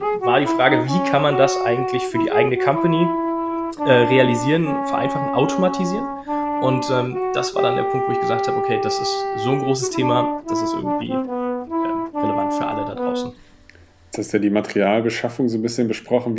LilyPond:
\new Staff \with { instrumentName = "saxophone" } { \time 4/4 \tempo 4 = 144 gis'8 fis'8 e'8 dis'8 cis'4 fis'4~ | fis'4 e'8 gis'8 fis'8 e'4.~ | e'4 d'2 cis'4~ | cis'2. d'4~ |
d'4 fis'4 g'2~ | g'2.~ g'8 fis'16 e'16 | d'4 e'4 d'8 c'8 b4 | e'4 d'2 b4 | }